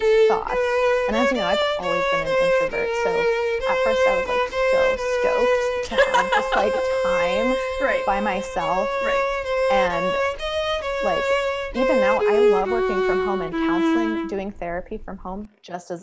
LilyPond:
\new Staff \with { instrumentName = "violin" } { \time 4/4 \tempo 4 = 133 a'4 b'4. cis''8 d''4 | cis''4 c''4 ais'2 | c''4. b'8 c''4 b'4~ | b'4 c''2.~ |
c''2. cis''4~ | cis''4 c''4 cis''4 dis''4 | cis''2 c''4 gis'4 | fis'2 e'2 | }